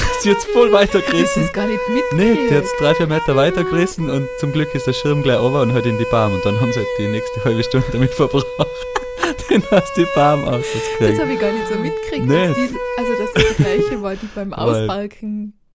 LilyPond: \new Staff \with { instrumentName = "violin" } { \time 4/4 \tempo 4 = 137 b'8 ais'8 gis'4 cis''4. b'8~ | b'4 ais'4 b'4 ais'8 gis'8 | fis'4 b'2.~ | b'1~ |
b'1~ | b'2 cis''2 | a'1 | b'8 cis''8 b'4. a'8 gis'4 | }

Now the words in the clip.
sie hat's voll weitergerissen. das gar nicht Nee, mitgekriegt. die hat's drei, vier Meter weitergerissen und zum Glück ist der Schirm gleich over und halt in die Barm. Und dann haben sie halt die nächste halbe Stunde damit verbracht, den aus die das auszukriegen. habe ich gar nicht so mitgekriegt. Nicht. Dass die, also, dass das die gleiche war, die beim Ausbalken.